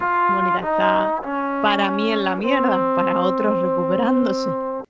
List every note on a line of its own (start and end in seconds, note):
0.00 0.61 F4
0.61 1.22 D#4
1.23 2.42 C#4
2.42 4.85 C4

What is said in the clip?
Mónica está para mí en la mierda, para otros recuperándose.